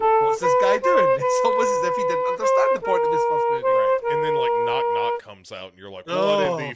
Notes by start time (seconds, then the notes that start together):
0.00 A4
0.40 B4
0.81 C5
1.19 B4
2.40 C5
2.81 A#4
3.61 C5
4.01 A#4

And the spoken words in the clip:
What's this guy doing? It's almost as if he didn't understand the point of his first movie. right, and then like knock knock comes out, and you're like, Oh, what in the